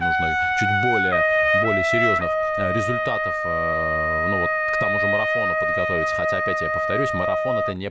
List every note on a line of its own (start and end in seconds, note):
0.00 1.11 F#5
1.11 1.64 D#5
1.64 2.20 E5
2.20 7.75 D#5